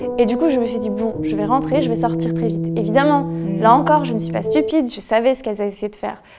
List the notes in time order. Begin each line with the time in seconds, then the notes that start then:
0.00 B3
1.14 D#3
1.73 E3
4.42 A3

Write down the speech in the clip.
Et du coup, je me suis dit, bon, je vais rentrer, je vais sortir très vite. Évidemment, mm. là encore, je ne suis pas stupide, je savais ce qu'elles avaient essayé de faire.